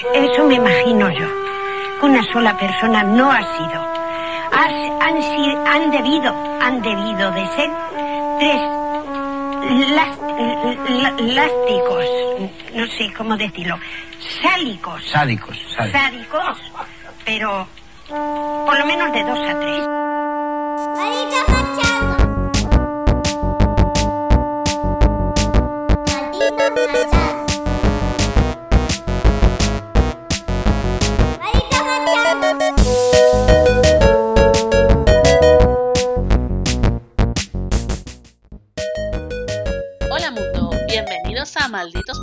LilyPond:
\new Staff \with { instrumentName = "trombone" } { \time 4/4 \tempo 4 = 53 b4 g'4 fis'4 e'4 | d'2 e'4 d'4 | cis'4 d'8 cis'8 b4 e'4~ | e'1 |
d'2. cis'4 | d'1~ | d'4 e'2. | d'8 cis'8 b4 a4 b4 | }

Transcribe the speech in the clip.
Eso me imagino yo. Que una sola persona no ha sido. Has- han, han debido, han debido de ser tres las- lásticos, no sé cómo decirlo, sálicos, Sádicos, sádicos. sádicos, pero por lo menos de dos a tres. Malditos machados. Malditos Malditos